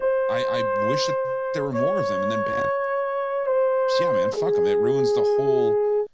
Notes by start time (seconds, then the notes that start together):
0.00 C5
1.72 C#5
3.46 C5
4.33 G#4